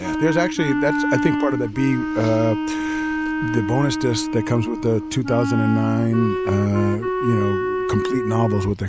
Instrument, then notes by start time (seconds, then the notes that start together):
clarinet
0.00 D#4
0.54 D4
1.72 D#4
5.21 C#4
6.09 F#4
6.71 F4
6.98 F#4